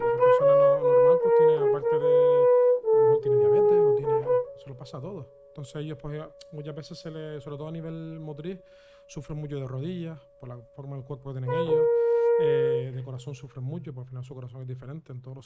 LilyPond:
\new Staff \with { instrumentName = "horn" } { \time 4/4 \tempo 4 = 149 ais'8 b'8 cis''4 b'4 ais'4 | gis'8 ais'8 b'2 a'4 | gis'2 a'8 b'8 cis''4~ | cis''1~ |
cis''1~ | cis''1~ | cis''1~ | cis''8 b'8 ais'2. | }